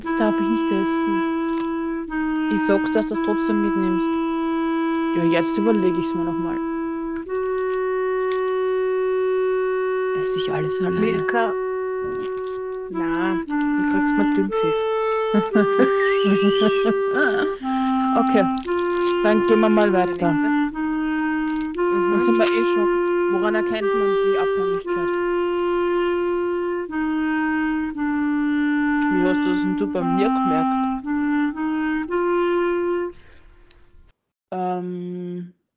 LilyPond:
\new Staff \with { instrumentName = "clarinet" } { \time 4/4 \tempo 4 = 58 e'2 dis'4 e'4~ | e'2. fis'4~ | fis'1~ | fis'8 e'8 d'4 a'4 g'4~ |
g'4 c'4 f'4. d'8 | dis'4 f'2 g'4 | f'2 dis'4 d'4~ | d'4 c'4 d'8 dis'8 f'4 | }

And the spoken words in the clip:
das darf ich nicht essen. Ich sag's, dass du das trotzdem mitnimmst. Ja, jetzt überlege ich es mir nochmal. Esse ich alles alleine? Milka. Na, dann kriegst du mal Dümpfiff. okay, dann gehen wir mal weiter. nächstes. Dann Mhm. sind wir eh schon. Woran erkennt man die Abhängigkeit? Wie hast du das denn du bei mir gemerkt? Ähm,